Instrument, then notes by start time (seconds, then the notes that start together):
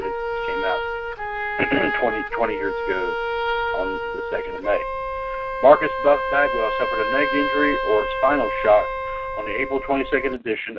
oboe
0.00 A#4
1.17 G#4
2.30 A#4
4.63 C5